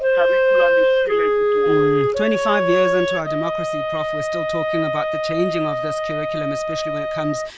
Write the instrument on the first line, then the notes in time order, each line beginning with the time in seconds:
clarinet
0.00 C5
1.07 G#4
2.14 C#5
3.24 D#5